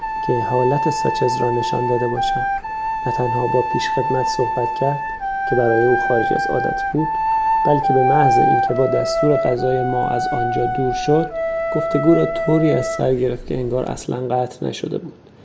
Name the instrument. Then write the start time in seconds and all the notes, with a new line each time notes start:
flute
0.00 A5
2.15 G5
2.62 A5
5.19 G5
6.96 A5
7.82 G5
8.68 E5
9.55 F#5
11.30 E5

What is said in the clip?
که حالت ساچز را نشان داده باشم. نه تنها با پیشخدمت صحبت کرد که برای او خارج از عادت بود بلکه به محض اینکه با دستور غذای ما از آنجا دور شد گفتگو را طوری از سر گرفت که انگار اصلا قطع نشده بود.